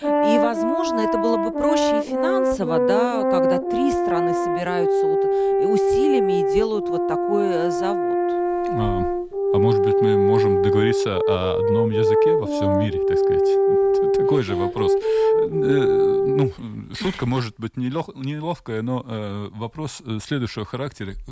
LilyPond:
\new Staff \with { instrumentName = "horn" } { \time 4/4 \tempo 4 = 116 d'4 e'2 d'4 | c'4 b4 c'4 f'4~ | f'4 g'2.~ | g'4 f'2.~ |
f'2 g'2~ | g'4. a'8 ais'4 a'4 | d'4 g'2. | f'8 g'8 a'4 g'2 | }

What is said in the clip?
И, возможно, это было бы проще и финансово, да, когда три страны собираются вот усилиями и делают вот такой э, завод. А, а может быть, мы можем договориться о одном языке во всем мире, так сказать? Такой же вопрос. Э, ну, шутка может быть неловкая, но э, вопрос следующего характера,